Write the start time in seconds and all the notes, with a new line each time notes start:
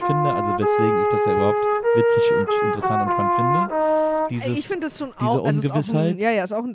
0.00 F4
0.61 G#4
1.82 A#4
2.46 G#4
2.81 F#4
3.07 F4
3.69 D#4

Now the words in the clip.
finde, also weswegen ich das ja überhaupt witzig und interessant und spannend finde. Dieses, ich finde das schon auch, also ist auch ein, ja, ja, ist auch ein